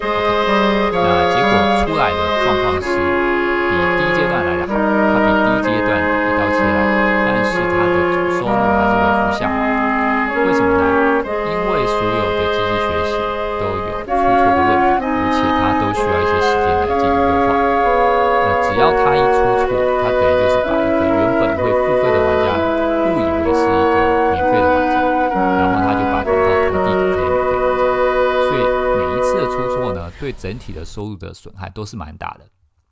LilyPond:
<<
  \new Staff \with { instrumentName = "flute" } { \time 4/4 \tempo 4 = 64 dis''4 f''4 dis''4 cis''4~ | cis''4 dis''4 c''2 | cis''4 dis''2 cis''4 | dis''2. f''8 fis''8 |
gis''4. fis''8 f''2 | fis''4 dis''4 e''4 dis''4 | e''4 fis''2. | e''8 dis''2.~ dis''8 | }
  \new Staff \with { instrumentName = "oboe" } { \time 4/4 c''4 cis''4 c''4 gis'4~ | gis'4 ais'4 gis'2~ | gis'4 ais'4 gis'4. g'8 | c''2. cis''4 |
dis''4 c''4 cis''2~ | cis''4 b'4. ais'8 b'4~ | b'4 cis''4 b'4 ais'8 b'8 | cis''8 ais'8 b'2. | }
  \new Staff \with { instrumentName = "clarinet" } { \time 4/4 gis'2~ gis'8 fis'8 f'4~ | f'4 dis'2. | f'4 ais4 c'4 cis'4 | gis'2. fis'8 f'8 |
dis'4 gis'2. | fis'2 e'4 fis'4 | e'2 dis'4 cis'4 | fis'1 | }
  \new Staff \with { instrumentName = "bassoon" } { \time 4/4 gis8 g8 f8 g8 gis4 cis4 | f4 g4 gis4 g4 | f4 g4 gis4 ais4 | gis2. cis'4 |
c'4 gis4 cis'4 b4 | ais4 b4 cis'4 b8 a8 | gis4 ais4 b4 fis8 gis8 | ais8 fis8 b2. | }
>>